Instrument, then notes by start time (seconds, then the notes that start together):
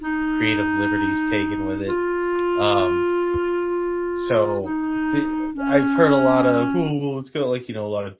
clarinet
0.00 D#4
1.85 F4
4.62 D#4
5.53 C#4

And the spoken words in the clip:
creative liberties taken with it. Um, so the, I've heard a lot of, oh, well, it's got like, you know, a lot of